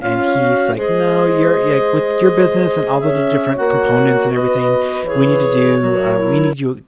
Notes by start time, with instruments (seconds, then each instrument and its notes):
0.00 bassoon C#4, clarinet F4 F5, horn C#5
0.38 clarinet F#4
0.75 bassoon G#3, clarinet G#4 D#5, horn C5
3.00 bassoon C#4, horn C#5, clarinet E5
3.55 bassoon A#3, clarinet F#4 F#5
4.32 bassoon B3, horn B4, clarinet D#5
5.03 bassoon E3, clarinet G#4 C#5
5.79 bassoon F#3, clarinet F#4, horn A#4
6.16 clarinet E4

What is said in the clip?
And he's like, no, you're like with your business and all the different components and everything. We need to do. Uh, we need you.